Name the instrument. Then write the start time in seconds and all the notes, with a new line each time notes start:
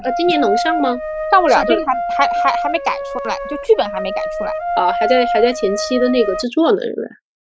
flute
0.00 F5
0.92 D#5
1.84 F5
2.73 C#5
3.70 D#5
4.59 F5
5.50 D#5